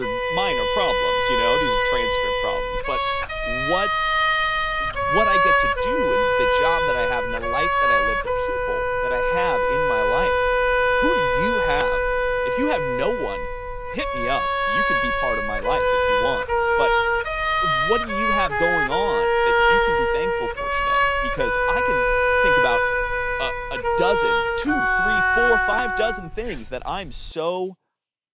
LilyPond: \new Staff \with { instrumentName = "oboe" } { \time 4/4 \tempo 4 = 73 b'2.~ b'8 cis''8 | dis''2 cis''4 b'4~ | b'4 cis''4 b'2~ | b'1~ |
b'4 cis''2 b'4 | ais'4 dis''4 cis''8 gis'8 ais'4~ | ais'4 cis''4 b'2~ | b'4 ais'4 fis'2 | }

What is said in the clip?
are minor problems, you know, these are transcript problems, but what what I get to do and the job that I have and the life that I live, the people that I have in my life who do you have? If you have no one, hit me up. You can be part of my life if you want. But what do you have going on that you can be thankful for today? Because I can think about a, a dozen, two, three, four, five dozen things that I'm so